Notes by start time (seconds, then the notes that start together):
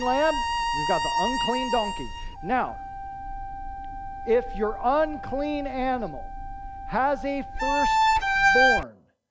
0.00 A#5
2.34 G5
7.59 A5
8.21 G5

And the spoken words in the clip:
lamb, we've got the unclean donkey. Now, if your unclean animal has a firstborn,